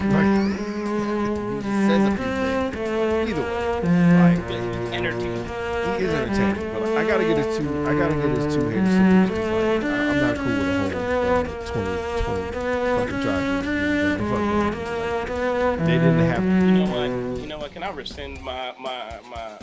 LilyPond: \new Staff \with { instrumentName = "cello" } { \time 4/4 \tempo 4 = 110 g4 gis2 g4 | c'4 a4 ais4 f4 | ais,2 ais4 a8 g8 | a2 d2 |
fis4 a4 d'4 cis'4 | b4 ais2 b4 | cis'4 d'4 gis4 ais4 | b4 e4 fis4 b,4 | }